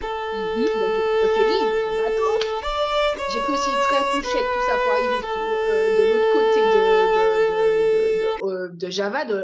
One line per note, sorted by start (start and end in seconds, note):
0.01 2.62 A4
2.62 3.15 D5
3.18 4.23 C#5
4.23 5.22 B4
5.22 8.38 A4